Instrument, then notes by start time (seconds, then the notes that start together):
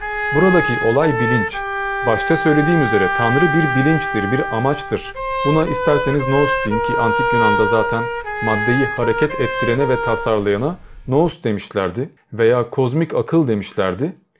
oboe
0.00 G#4
0.99 A4
1.53 G4
5.14 C5
5.64 B4
6.18 C5
6.70 A#4
8.24 G#4
9.00 A#4
9.29 C5
9.79 A#4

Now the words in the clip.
Buradaki olay bilinç. Başta söylediğim üzere Tanrı bir bilinçtir, bir amaçtır. Buna isterseniz nous deyin ki antik Yunan'da zaten maddeyi hareket ettirene ve tasarlayana nous demişlerdi veya kozmik akıl demişlerdi.